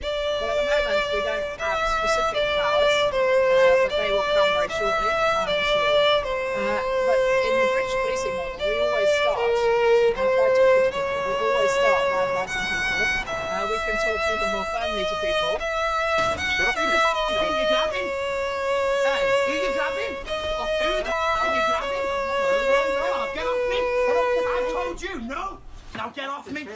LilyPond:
\new Staff \with { instrumentName = "violin" } { \time 4/4 \tempo 4 = 77 d''2 e''4 d''4 | c''4 d''4 e''4 d''4 | c''2. d''4 | ais'4 c''4 cis''2 |
fis''4 e''2 dis''4 | e''4 fis''8 e''8 dis''4 cis''4~ | cis''2 dis''4 e''4 | cis''2 b'2 | }